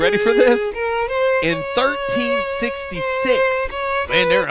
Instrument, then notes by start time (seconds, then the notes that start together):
violin
0.00 G#4
0.74 A#4
1.08 C5
1.49 C#5
2.95 C5
3.70 C#5
4.08 B4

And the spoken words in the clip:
ready for this? In 1366. Man, they're